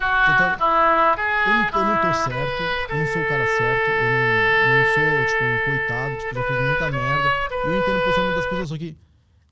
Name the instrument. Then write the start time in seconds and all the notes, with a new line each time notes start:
oboe
0.00 F#4
0.59 E4
1.16 G#4
1.72 E4
2.30 B4
2.88 A4
6.35 B4
6.92 C#5
7.50 B4